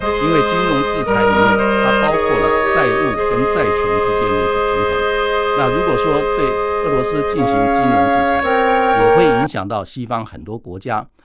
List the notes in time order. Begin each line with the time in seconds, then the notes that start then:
0.00 G#3 G#4 C5 D#5
1.05 G3 A#4
1.57 C5
2.09 D#3 G#4 C#5
2.62 G4
3.13 G#3 G#4 C5
7.36 C#4 C#5 F5
8.42 C4 A#4 G5
8.97 A#3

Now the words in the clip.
因为金融制裁里面，它包括了债务跟债权之间的一个平衡。那如果说对俄罗斯进行金融制裁，也会影响到西方很多国家